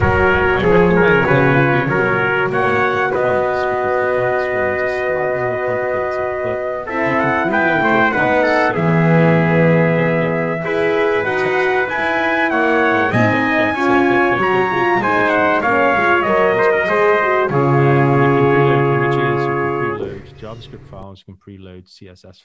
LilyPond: <<
  \new Staff \with { instrumentName = "trumpet" } { \time 4/4 \tempo 4 = 96 cis''1 | fis''4 dis''2.~ | dis''2. e''8 fis''8 | g''4 fis''4 e''2~ |
e''2 fis''4 gis''4 | fis''4 gis''2 ais''4 | gis''8 fis''8 f''4 dis''2 | cis''1 | }
  \new Staff \with { instrumentName = "trumpet" } { \time 4/4 ais'4 gis'8 ais'8 b'4 ais'4 | cis''4 b'2.~ | b'2. a'4 | b'8 c''8 b'8 a'8 gis'2~ |
gis'4 b'2. | cis''4 dis''4 cis''2 | c''4 cis''4. c''16 ais'16 c''4 | gis'1 | }
  \new Staff \with { instrumentName = "horn" } { \time 4/4 fis'4 gis'4 fis'8 f'8 fis'4~ | fis'1~ | fis'2. e'4~ | e'4 dis'4 b2~ |
b4 gis'4 fis'4 e'4~ | e'4 dis'4 f'4 fis'8 f'8 | dis'4 cis'8 f'8 ais'4 gis'8 fis'8 | f'1 | }
  \new Staff \with { instrumentName = "double bass" } { \time 4/4 fis4 f4 cis4 fis4 | ais4 b2.~ | b2. c'4 | b8 a8 b4 e2~ |
e4 e'4 dis'4 e'4 | ais4 c'4 cis'4 fis4 | gis4 ais8 gis8 fis4 gis4 | cis1 | }
>>